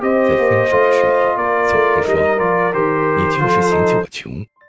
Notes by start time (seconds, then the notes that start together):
0.00 C4 G4 C5 D#5
0.38 A#3
0.70 A3 F4
1.36 A#3 A#4 D5
1.72 A3
2.03 G3 D#4 D#5
2.38 F3 F4 D5
2.73 D#3 G4 C5
3.38 F3 F4 A4
3.70 D#4